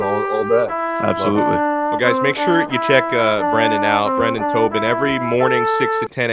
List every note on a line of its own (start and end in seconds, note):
0.00 0.67 G4
0.68 1.35 E4
1.35 2.01 D4
2.01 2.35 C4
2.35 2.69 D4
2.70 3.37 E4
3.37 4.03 D4
4.03 4.37 C4
4.38 4.70 D4
4.70 5.38 E4
5.39 6.07 A4